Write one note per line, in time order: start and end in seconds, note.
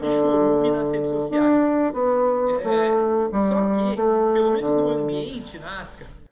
0.00 1.29 D3
1.29 1.93 D4
1.93 2.59 B3
2.63 3.29 A3
3.32 3.95 G3
3.95 4.59 A3
4.59 5.25 D3